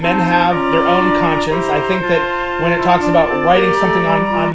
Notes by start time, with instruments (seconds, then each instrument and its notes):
0.00 bassoon C4, clarinet D#4, oboe C5, flute A5
0.49 bassoon C#4, clarinet F4, oboe D5, flute A#5
0.98 bassoon D4
1.48 bassoon E4, clarinet G4, oboe C5
1.99 clarinet F4, bassoon F4, flute A5
2.77 bassoon E4
2.98 bassoon D4, oboe D5
3.28 bassoon C4
3.51 bassoon A#3, clarinet G4, flute A#5
3.77 bassoon A3
4.03 bassoon G3
4.29 clarinet F4